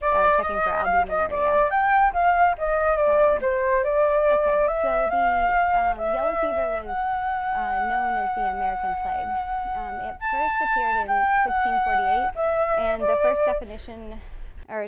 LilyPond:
\new Staff \with { instrumentName = "flute" } { \time 4/4 \tempo 4 = 141 d''4 dis''4 f''8 dis''8 d''4 | g''4 f''4 dis''4 d''4 | c''4 d''2 e''4 | f''2 e''2 |
fis''1~ | fis''1 | a''2 g''4 fis''4~ | fis''4 e''4. d''4. | }